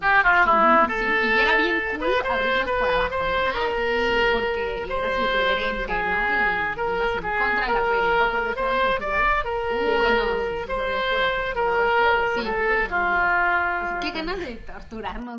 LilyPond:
\new Staff \with { instrumentName = "oboe" } { \time 4/4 \tempo 4 = 135 g'8 f'8 e'4 a'2~ | a'8 b'8 c''4 b'4 c''4 | ais'2. c''4~ | c''4~ c''16 gis'2 ais'8.~ |
ais'16 gis'4 ais'2 c''8.~ | c''16 d''4 ais'2~ ais'8. | c''2 ais'2 | a'4 f'2. | }